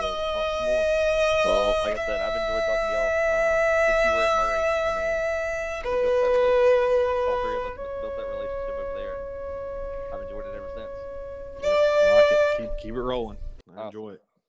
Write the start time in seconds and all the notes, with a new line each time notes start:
0.00 D#5
1.96 E5
5.84 B4
7.76 C#5
11.62 D5